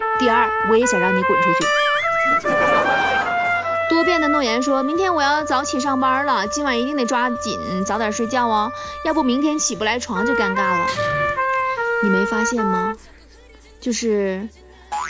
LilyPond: \new Staff \with { instrumentName = "trumpet" } { \time 4/4 \tempo 4 = 148 a'2 b'4 c''4 | d''4 e''4 d''4 g''4 | f''4 e''2 d''4~ | d''1~ |
d''1~ | d''1~ | d''4 ais'4 c''4 d''4 | c''4 ais'2 a'4 | }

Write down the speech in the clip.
第二，我也想让你滚出去。多变的诺言说，明天我要早起上班了，今晚一定得抓紧早点睡觉哦，要不明天起不来床就尴尬了。你没发现吗？就是